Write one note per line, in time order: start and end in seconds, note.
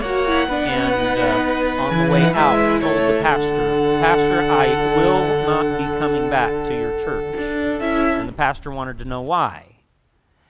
0.00 0.47 A#3
0.00 0.27 F#4
0.00 0.47 C#5
0.00 1.87 F#5
0.27 0.49 E4
0.47 1.87 B3
0.47 0.72 D4
0.47 2.80 B4
0.73 0.94 C#4
0.94 1.87 D#4
1.88 2.35 E3
1.88 2.11 E4
1.88 2.10 G#5
2.10 2.34 D#4
2.10 2.33 F#5
2.33 2.81 G#3
2.33 3.29 E4
2.33 2.79 E5
2.80 3.25 A3
2.80 8.28 A4
2.80 3.26 C#5
3.25 7.32 D3
3.25 7.81 D4
3.25 7.79 F#5
7.37 7.80 D4
7.79 8.27 C#4
7.79 8.27 E4
7.79 8.26 E5